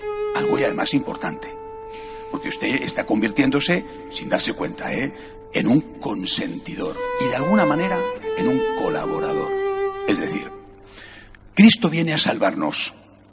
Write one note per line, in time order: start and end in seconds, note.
0.00 0.77 G#4
0.77 6.94 A4
6.95 7.36 B4
7.36 7.74 C5
7.74 8.15 B4
8.22 9.01 A4
9.01 10.66 G4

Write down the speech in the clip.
Algo y además importante. Porque usted está convirtiéndose, sin darse cuenta, ¿eh? En un consentidor y de alguna manera en un colaborador. Es decir, Cristo viene a salvarnos,